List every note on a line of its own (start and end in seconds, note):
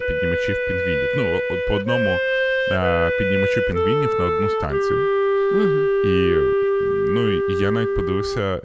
0.00 1.85 B4
1.85 2.79 C5
2.80 3.73 B4
3.73 4.66 A4
4.69 8.43 G4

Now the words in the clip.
піднімачів пінгвінів. Ну, по одному е, піднімачу пінгвінів на одну станцію. І, ну, і я навіть подивився